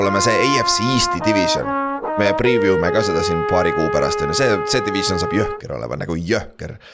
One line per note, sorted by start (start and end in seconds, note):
0.01 1.20 F4
1.20 1.61 D#4
1.61 2.02 C#4
2.06 2.43 D#4
2.43 2.84 A#4
2.84 5.59 G#4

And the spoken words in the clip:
olema see AFC Eest'i division me preview me ka seda siin paari kuu pärast on ju, see, see division saab jõhker olema, nagu jõhker.